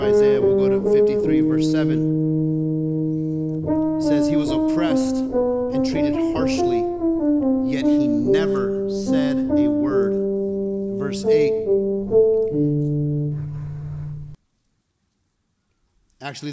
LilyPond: \new Staff \with { instrumentName = "tuba" } { \time 4/4 \tempo 4 = 144 gis4 g4 gis4 dis4~ | dis1~ | dis8. dis'4 d'4 dis'4 c'16~ | c'8. b4 c'8 d'8 e'8 c'8 f'16~ |
f'8. e'8 d'8 c'4 d'4 g16~ | g4.~ g16 c'4 d'4 g16~ | g2. a4 | g4 a4 d2 | }